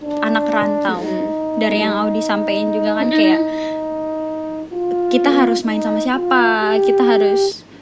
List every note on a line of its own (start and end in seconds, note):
0.00 0.93 D4
0.93 4.68 D#4
4.70 5.62 F4
5.62 6.09 D#4
6.13 6.58 F4
6.58 7.52 G4